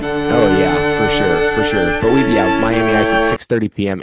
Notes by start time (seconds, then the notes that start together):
0.00 D3 D4 A4 F#5
1.34 D4
1.69 G5
2.01 C#4 E4 A5
2.70 A3 C#5 G5